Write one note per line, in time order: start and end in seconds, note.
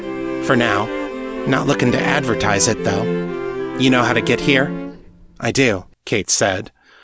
0.00 0.56 C3
0.00 0.85 E4
0.00 1.35 G4
0.00 1.64 C5
0.57 0.82 C4
0.82 1.09 A#3
0.82 1.10 D4
1.09 1.63 A3
1.09 1.64 C4
1.35 1.62 F#4
1.65 1.92 G3
1.65 2.19 D4
1.65 3.02 G4
1.65 2.20 B4
1.92 2.19 F3
2.19 2.74 E3
2.19 3.69 C4
2.19 2.47 C5
2.49 2.76 B4
2.77 3.31 F3
2.77 3.28 A4
3.03 3.58 F4
3.28 3.84 C3
3.28 3.82 G4
3.58 4.38 E4
3.72 3.85 B3
3.84 4.09 D3
3.84 4.94 A3
3.84 4.93 F4
4.09 4.36 E3
4.37 4.92 F3
4.37 4.65 D4
4.65 4.93 C#4